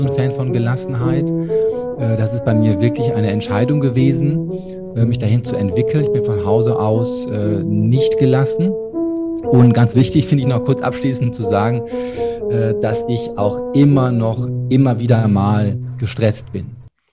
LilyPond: \new Staff \with { instrumentName = "tuba" } { \time 4/4 \tempo 4 = 121 cis4 fis4 e4 a8 b8 | cis'4 d'4 ais4 b4 | e4 fis4 b,4 b8 a8 | gis4 a4 b4 e4 |
a2 e'4 ais4 | fis4 b2 ais4 | b8 ais8 gis4 ais4 b4 | fis4 b,2. | }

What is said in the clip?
ein Fan von Gelassenheit. Äh, das ist bei mir wirklich eine Entscheidung gewesen, äh, mich dahin zu entwickeln. Ich bin von Hause aus äh, nicht gelassen. Und ganz wichtig finde ich noch kurz abschließend zu sagen, äh, dass ich auch immer noch, immer wieder mal gestresst bin.